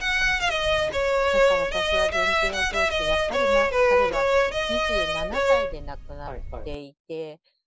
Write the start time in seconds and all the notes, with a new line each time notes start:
0.00 F#5
0.40 F5
0.49 D#5
0.92 C#5
1.71 D#5
2.11 E5
2.52 F#5
2.73 E5
2.90 D#5
3.32 C#5
3.71 B4
4.12 C#5
4.51 D#5
5.33 C#5